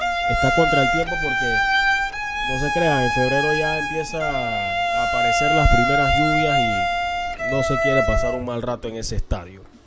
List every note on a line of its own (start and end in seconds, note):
0.00 1.05 F5
1.06 2.11 G5
2.12 4.19 G#5
4.19 7.35 F5
7.38 8.43 E5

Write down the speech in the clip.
está contra el tiempo porque, no se crean, en febrero ya empieza a aparecer las primeras lluvias y no se quiere pasar un mal rato en ese estadio.